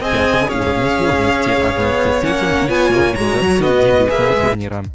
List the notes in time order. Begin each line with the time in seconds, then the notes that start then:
0.00 C4 G#4 D#5 G#5
0.47 C#4 C#5 F5
1.76 B3
2.20 A#3 C#4 F#5
2.68 B3 F4 G#5
2.90 A#3
3.14 G#3 F#4 A#5
3.41 F#3
3.60 B3 B4 D#5
4.07 A#3 G#4 E5
4.33 G#3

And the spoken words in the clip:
пятого уровня сложности, а вместе с этим и всю организацию дебютного турнира.